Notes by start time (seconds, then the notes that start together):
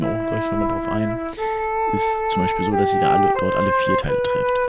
0.00 E4
1.37 A4
2.72 G4
3.35 C5
4.06 B4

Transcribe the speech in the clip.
wir auch gleich nochmal drauf ein, ist zum Beispiel so, dass ihr da alle, dort alle vier Teile trefft.